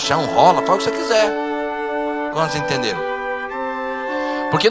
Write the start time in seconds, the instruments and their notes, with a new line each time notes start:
0.00 bassoon C#4, trombone E4, violin A4, trumpet E5
1.16 trombone D4, bassoon D4, trumpet F#5
2.32 bassoon B3, violin B4, trumpet G5
2.94 trombone G4
3.49 bassoon C4, violin C5, trumpet A5
4.07 bassoon D4, trombone F#4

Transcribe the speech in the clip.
chão, rola, faz o que você quiser. Quantos entenderam? Porque